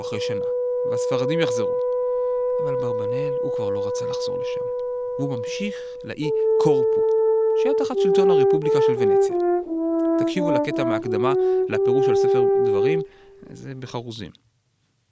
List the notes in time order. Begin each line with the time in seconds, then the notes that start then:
0.00 B4
6.22 A4
7.92 G4
8.61 A4
8.96 G4
9.29 F4
9.66 E4
10.34 D4
10.68 E4
11.03 F#4
11.69 G4